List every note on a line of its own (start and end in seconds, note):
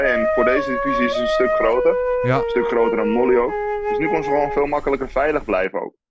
0.00 0.55 D#5
0.55 1.12 C#5
1.12 1.71 D#5
1.73 2.31 B4
2.32 3.47 A#4
3.47 4.63 G#4